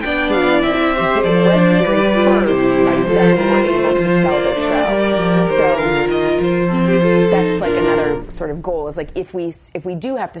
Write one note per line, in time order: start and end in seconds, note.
0.00 0.62 B3
0.00 0.65 D4
0.00 0.95 D5
0.00 0.30 G5
0.31 0.61 F5
0.62 1.23 C4
0.62 0.95 E4
0.62 1.22 E5
0.95 1.24 G4
0.95 1.82 C5
1.23 1.84 F3
1.23 1.53 A4
1.23 2.45 D5
1.53 1.83 D4
1.82 2.46 G3
1.82 2.14 G4
1.82 2.42 B4
2.14 2.44 F4
2.44 3.07 C3
2.44 3.05 E4
2.44 3.06 G4
2.44 4.28 C5
3.07 3.36 F3
3.07 4.55 F4
3.07 3.36 A4
3.36 3.65 G3
3.36 3.65 A#4
3.65 3.95 A3
3.65 4.85 C5
3.98 4.28 F3
4.28 4.55 A#3
4.28 5.49 D5
4.55 4.85 A3
4.55 4.85 D4
4.85 5.17 G3
4.85 5.78 G4
4.85 6.66 A#4
5.17 5.47 F3
5.49 5.77 D#3
5.49 5.77 C5
5.77 6.07 D3
5.77 6.69 F4
5.77 6.07 F5
6.07 6.37 D#3
6.07 6.40 D#5
6.40 7.60 F3
6.40 7.60 C5
6.66 6.99 C4
6.66 6.81 A4
6.86 7.01 G4
7.00 7.30 F4
7.00 7.62 A4
7.31 7.61 D#4
7.60 8.21 A#2
7.60 8.23 D4
7.60 8.23 F4
7.60 8.21 A#4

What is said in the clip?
who did web series first and then were able to sell their show. So that's like another sort of goal is like if we if we do have to